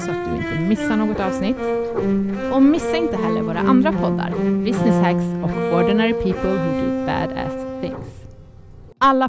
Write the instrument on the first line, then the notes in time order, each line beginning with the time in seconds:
double bass
0.00 F4
0.38 E4
0.75 D4
1.19 C4
1.56 A#3
1.99 G3
2.35 C4
2.78 A#3
3.15 A3
3.55 G3
3.93 F3
4.35 G3
4.76 F3
5.52 A#3
6.34 C4